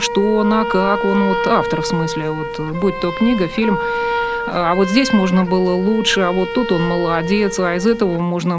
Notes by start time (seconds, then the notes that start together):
0.00 A#4
2.73 C5
3.61 A#4
4.53 C5
5.45 A#4